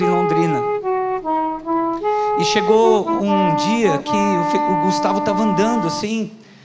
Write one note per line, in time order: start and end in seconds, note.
0.00 0.80 G#4
0.80 1.20 F#4
1.21 1.61 D#4
1.63 2.00 E4
2.00 2.79 G#4
2.79 2.99 F#4
3.03 3.23 E4
3.24 3.80 D4
3.80 4.00 C#4
4.03 6.04 D4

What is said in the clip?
em Londrina. E chegou um dia que o, o Gustavo estava andando assim,